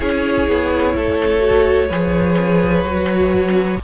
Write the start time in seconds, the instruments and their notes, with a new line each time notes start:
0.00 cello C#4, viola E4, violin G#4 C#5
0.47 cello B3
0.95 cello A3, violin A4
1.39 viola F#4
1.88 cello F3, viola G#4, violin B4
2.84 cello F#3, viola F#4